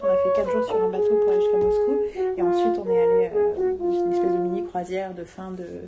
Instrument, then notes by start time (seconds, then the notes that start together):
horn
0.00 C#5
0.45 B4
0.69 A4
0.93 G#4
2.15 F#4
2.37 F4
2.85 A#4
3.31 G#4
3.57 F#4
3.79 F4